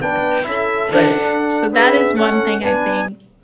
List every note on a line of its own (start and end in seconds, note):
0.00 0.46 B3
0.00 0.43 D4
0.00 0.47 B4
0.00 0.45 G5
0.43 0.90 C#4
0.43 0.88 E4
0.43 1.73 A4
0.43 0.91 E5
0.90 2.16 D4
0.90 1.71 D4
0.90 1.71 F#5
1.71 2.16 B3
1.71 2.18 G#4
1.71 2.16 E5
2.16 2.61 C#4
2.16 2.62 C#4
2.16 2.60 A4
2.16 2.61 F#5
2.60 3.08 B3
2.60 3.08 D4
2.60 3.05 B4
2.60 3.08 G#5